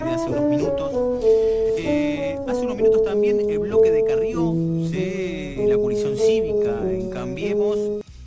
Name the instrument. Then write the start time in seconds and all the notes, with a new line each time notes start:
tuba
0.00 E4
0.31 D4
0.62 C#4
0.92 B3
1.20 A3
1.85 D4
2.15 C#4
2.46 B3
2.79 A3
3.08 G#3
3.71 A3
4.33 E3
4.93 F#3
5.56 G#3
6.18 A3
6.47 G#3
6.80 F#3
7.40 G#3